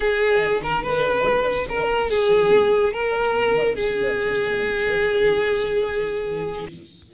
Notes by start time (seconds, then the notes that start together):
0.00 G#4
0.62 A#4
0.83 B4
1.68 A#4
2.09 G#4
2.93 A#4
3.75 G#4